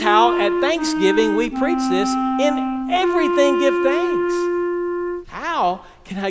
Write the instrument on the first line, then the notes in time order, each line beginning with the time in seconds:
clarinet
0.00 F4
0.73 D#4
1.49 C4
2.99 F4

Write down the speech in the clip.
how at Thanksgiving we preach this in everything give thanks. How can I